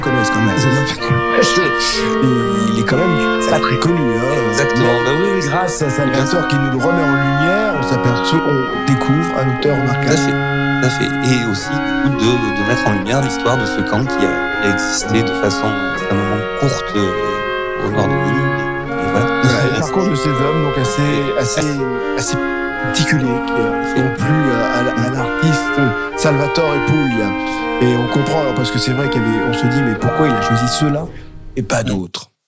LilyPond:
<<
  \new Staff \with { instrumentName = "oboe" } { \time 4/4 \tempo 4 = 62 c''4 d''4 dis''4 f''8 dis''8 | d''2 dis''4 f''4 | dis''2 f''2 | fis''8 gis''4 fis''4 f''4 fis''8 |
f''8 dis''2 cis''4 f''8~ | f''8 e''4 f''2~ f''8~ | f''4 dis''4 f''4 g''4~ | g''4 f''2 dis''4 | }
  \new Staff \with { instrumentName = "oboe" } { \time 4/4 g'8 a'8 ais'2 c''4 | ais'2 gis'8 fis'8 f'4 | ais'4 gis'2.~ | gis'8. cis''8. ais'4 gis'4 cis''8~ |
cis''4. c''4 gis'4 cis''8~ | cis''8 c''2 ais'8 gis'4 | ais'8 gis'8 g'4 f'4 ais'4 | c''2 ais'8 gis'8 g'4 | }
  \new Staff \with { instrumentName = "clarinet" } { \time 4/4 dis'4 f'4 g'4 f'4~ | f'2 dis'4 cis'4~ | cis'4 c'4 cis'2 | dis'8 f'8 dis'8 cis'8 dis'8 f'8 dis'8 cis'8~ |
cis'8 ais'4 gis'8 fis'8 f'4 cis'8~ | cis'8 g'4 gis'4 g'8 f'8 dis'8 | cis'4 dis'4 ais'8 gis'8 g'8 f'8 | dis'2 d'4 ais4 | }
  \new Staff \with { instrumentName = "double bass" } { \time 4/4 c'4 ais4 a8 g8 a4 | ais2 c'4 cis'4 | fis4 gis4 cis2 | cis'4 c'8 ais8 c'8 cis'8 c'8 ais8 |
gis8 fis4 gis4 cis4 ais8~ | ais8 c'8 ais8 gis4~ gis16 d'16 cis'8 c'8 | ais4 c'4 d'4 dis'8 d'8 | c'8 ais8 gis4 ais4 dis4 | }
>>